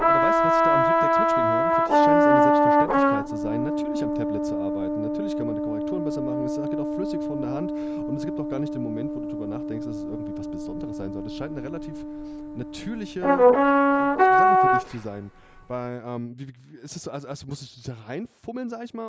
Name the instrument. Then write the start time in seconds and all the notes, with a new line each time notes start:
trombone
0.00 E4
1.90 D4
2.91 C#4
3.22 D4
13.23 C#4
13.37 B3
13.54 C#4
14.18 F#4